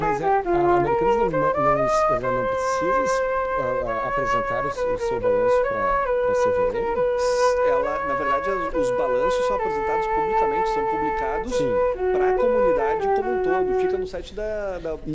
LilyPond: \new Staff \with { instrumentName = "flute" } { \time 4/4 \tempo 4 = 136 gis'8 g'8 f'4 ais'4 c''8 d''8 | dis''4 c''2.~ | c''8. cis''2 b'8 ais'8 b'16~ | b'8. cis''4 b'4. ais'8 b'16~ |
b'4.~ b'16 cis''2 b'16~ | b'4.~ b'16 a'2~ a'16~ | a'2 b'4 fis'4 | b'4 a'8 g'8 fis'2 | }